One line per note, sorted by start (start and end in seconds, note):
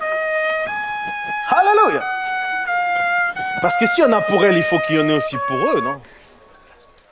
0.00 0.66 D#5
0.66 1.99 G#5
2.00 2.66 F#5
2.66 3.32 F5
3.35 3.65 F#5
3.65 3.98 F5
4.01 5.32 D#5
5.32 5.98 C#5